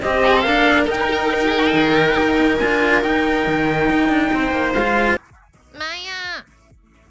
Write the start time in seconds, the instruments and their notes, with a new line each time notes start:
0.00 cello C4, viola G4, trumpet D#5
0.41 cello A#3 D4, viola A#4, trumpet F5
0.86 cello D#4, trumpet G5
1.73 cello D#3
2.14 cello D#4
2.58 cello D4 F4, trumpet G#5
3.02 cello D#4, trumpet G5
3.46 cello D#3
3.89 cello D#4
4.09 cello D4
4.33 cello C4, viola C5
4.51 cello A#3
4.73 cello G#3 F4, trumpet F5